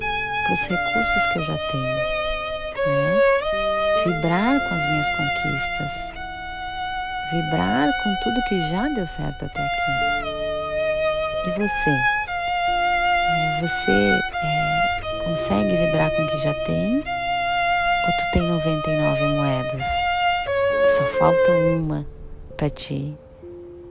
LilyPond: \new Staff \with { instrumentName = "violin" } { \time 4/4 \tempo 4 = 88 gis''4 f''4 dis''2 | cis''4 dis''4 f''2~ | f''4 fis''2.~ | fis''2 f''4 dis''4~ |
dis''4 gis''4 f''2 | fis''4 f''4 dis''2~ | dis''4 f''2 dis''4~ | dis''4 f''4 cis''4 c''4 | }